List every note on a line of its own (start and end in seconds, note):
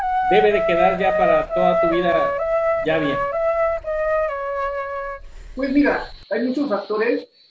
0.00 0.47 F#5
0.50 0.97 E5
0.97 1.45 D#5
1.49 1.91 E5
1.91 2.38 C#5
2.38 2.85 E5
2.88 3.32 C#5
3.32 3.79 E5
3.84 4.28 D#5
4.28 5.22 C#5